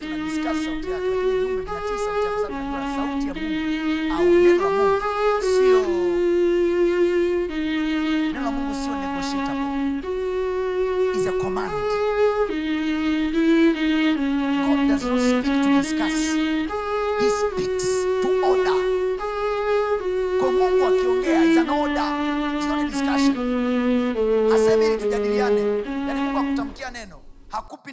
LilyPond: \new Staff \with { instrumentName = "viola" } { \time 4/4 \tempo 4 = 72 dis'4 fis'4 gis'4 cis'4 | dis'4 f'8 g'8 gis'8 fis'8 f'4~ | f'4 dis'4 cis'2 | fis'2 gis'4 dis'4 |
e'8 dis'8 cis'4 b8 cis'8 dis'4 | gis'4 fis'2 gis'4 | fis'4. e'8 d'4. cis'8 | b4 a4 gis4 cis'4 | }